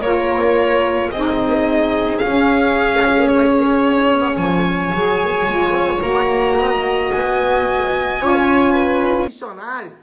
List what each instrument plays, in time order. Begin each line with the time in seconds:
0.00 double bass A#3, saxophone F4, viola A#4, violin C#5
1.11 double bass C4, saxophone D#4, viola G#4, violin D#5
2.18 double bass C#4, saxophone C#4, violin F5
3.27 violin C#5
4.35 double bass F3, viola C#5, violin G#5
4.93 double bass F#3, saxophone G#4
5.45 double bass G#3, saxophone F4
6.01 double bass A#3, saxophone F#4, violin A#5
6.57 viola D#5
7.11 double bass B3, violin G#5
8.19 double bass C#4, saxophone F4, viola C#5
8.71 viola B4